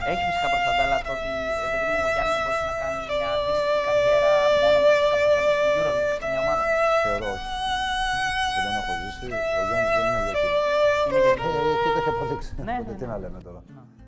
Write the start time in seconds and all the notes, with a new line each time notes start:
0.00 F5
1.04 E5
3.08 D5
6.21 E5
7.21 F#5
9.31 E5
10.34 D5
11.10 C5
11.37 A#4